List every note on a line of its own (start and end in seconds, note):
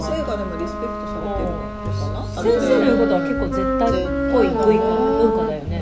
0.00 2.50 G#3
2.54 3.50 C#4
3.50 4.00 C4
4.02 4.52 C#4
4.52 5.51 A3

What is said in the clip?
先生がでもリスペクトされてるのかな先生の言うことは結構絶対っぽい文化文化だよね。